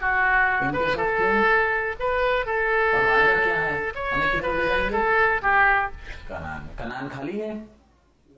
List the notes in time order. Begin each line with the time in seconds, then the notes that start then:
0.00 F#4
0.73 B4
0.97 A4
1.99 B4
2.45 A4
3.95 C#5
4.42 B4
4.92 A4
5.42 G4